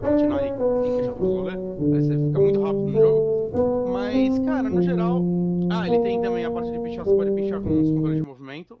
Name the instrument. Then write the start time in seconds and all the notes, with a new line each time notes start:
tuba
0.02 D4
0.31 C#4
0.58 B3
1.20 F#3
1.78 D3
2.35 G3
2.93 A3
3.53 B3
4.12 C4
4.71 F3
5.87 A#3
7.05 G3
7.65 D#3